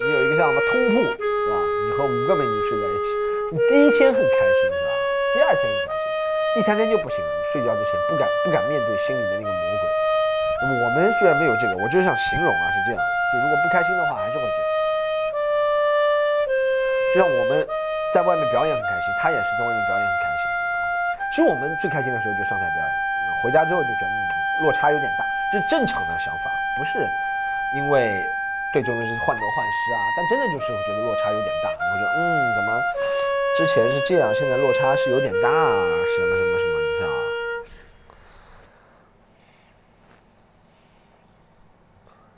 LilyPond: \new Staff \with { instrumentName = "clarinet" } { \time 4/4 \tempo 4 = 51 ais'4 gis'2 ais'8 c''8 | cis''4 dis''4 d''2 | dis''4 f''4 g''4 f''4 | dis''4 d''4 c''4 dis''4 |
f''2 g''2~ | g''1~ | g''8 gis''8 ais''4 dis''4 f''4 | cis''4 c''4 ais'2 | }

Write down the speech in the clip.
你有一个像什么通铺是吧？你和五个美女睡在一起，你第一天很开心是吧？第二天很开心，第三天就不行了。你睡觉之前不敢不敢面对心里面那个魔鬼。我们虽然没有这个，我就是想形容啊，是这样。就如果不开心的话，还是会这样。就像我们在外面表演很开心，他也是在外面表演很开心。然后，其实我们最开心的时候就上台表演，回家之后就觉得嗯落差有点大，这是正常的想法，不是因为对这东西患得患失啊。但真的就是我觉得落差有点大，你会觉得嗯怎么之前是这样，现在落差是有点大，什么什么什么，你知道。